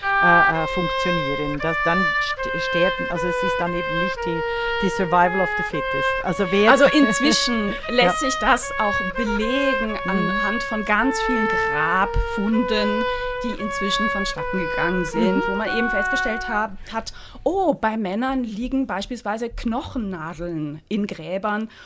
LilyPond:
\new Staff \with { instrumentName = "oboe" } { \time 4/4 \tempo 4 = 115 g'4 c''2 d''4~ | d''8 c''4. b'4 c''4 | ais'2 gis'4 c''4 | cis''2. dis''4~ |
dis''8 cis''4 c''16 ais'16 c''4 cis''4~ | cis''4 a'2 ais'4 | b'2 cis''4. b'8~ | b'4 ais'4 fis'2 | }